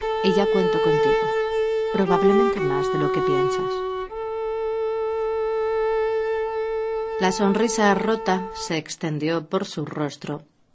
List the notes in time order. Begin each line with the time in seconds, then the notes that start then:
0.01 A4
2.05 G4
2.58 F#4
4.08 A4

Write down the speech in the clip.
Y ya cuento contigo. Probablemente más de lo que piensas. La sonrisa rota se extendió por su rostro,